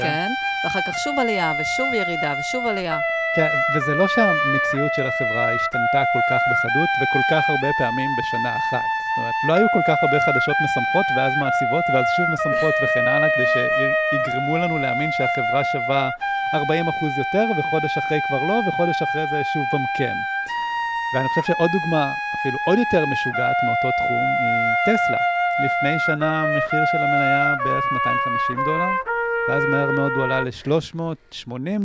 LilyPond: \new Staff \with { instrumentName = "trumpet" } { \time 4/4 \tempo 4 = 63 g''4 f''2 e''4 | d''4 e''4 f''4 g''4 | a''2 f''4 g''4 | f''4 dis''2 f''4~ |
f''4 g''2.~ | g''4. ais''4 gis''4.~ | gis''8 f''2. dis''8 | f''4 cis''4 c''8 ais'4. | }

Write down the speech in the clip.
כן. ואחר כך שוב עלייה, ושוב ירידה, ושוב עלייה. כן, וזה לא שהמציאות של החברה השתנתה כל כך בחדות וכל כך הרבה פעמים בשנה אחת. זאת אומרת, לא היו כל כך הרבה חדשות משמחות ואז מעציבות ואז שוב משמחות וכן הלאה, כדי שיגרמו לנו להאמין שהחברה שווה 40 אחוז יותר, וחודש אחרי כבר לא, וחודש אחרי זה שוב פעם כן. ואני חושב שעוד דוגמה, אפילו עוד יותר משוגעת מאותו תחום, היא טסלה. לפני שנה המחיר של המניה בערך 250 דולר, ואז מהר מאוד הוא עלה ל-380